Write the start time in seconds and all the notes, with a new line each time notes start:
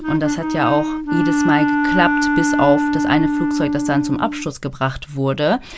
0.00 D#4
0.19 D4
0.37 D#4
1.03 D4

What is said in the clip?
Und das hat ja auch jedes Mal geklappt, bis auf das eine Flugzeug, das dann zum Absturz gebracht wurde.